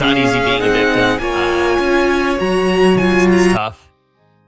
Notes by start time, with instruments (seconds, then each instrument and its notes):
0.00 cello C#4, viola C#4, violin G#4 F5
0.58 cello C4, viola D#4, violin F#5
1.18 cello A#3, viola F4, violin C#5 G#5
1.78 cello C#4
2.37 cello F#3, viola F#4, violin A#5
2.97 viola F4, violin G#5
3.31 violin A#5